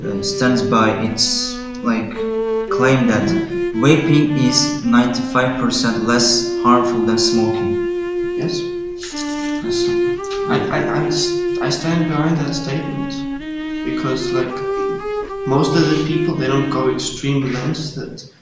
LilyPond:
\new Staff \with { instrumentName = "viola" } { \time 4/4 \tempo 4 = 112 g2 b2 | a4 g8 b8 e'8 f'8 e'4 | d'4 c'2 f'4~ | f'1~ |
f'4 d'4 f'4 g'4 | f'2 dis'4 cis'4~ | cis'4 dis'4. f'8 g'4 | gis'8 g'4. f'8 dis'4. | }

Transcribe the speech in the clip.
uh, stands by its like claim that vaping is 95% less harmful than smoking. Yes. I, I, I, I stand behind that statement because like most of the people they don't go extreme lengths that